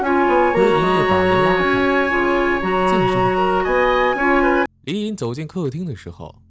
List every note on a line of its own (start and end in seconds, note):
0.00 0.26 C#4
0.00 0.55 F4
0.00 3.37 C#5
0.00 0.54 G#5
0.27 0.52 B3
0.52 0.78 A#3
0.52 2.09 F#4
0.52 1.56 A#5
0.81 1.07 G#3
1.07 1.58 F#3
1.56 2.10 C#4
1.56 2.60 G#5
2.09 2.62 C#3
2.09 2.60 F4
2.61 3.65 F#3
2.61 4.16 F#4
2.61 3.64 A#5
3.37 3.63 A#4
3.63 4.14 B3
3.63 4.15 D#5
3.63 4.66 G#5
4.14 4.66 C#4
4.14 4.66 F4
4.14 4.42 C#5
4.42 4.66 B4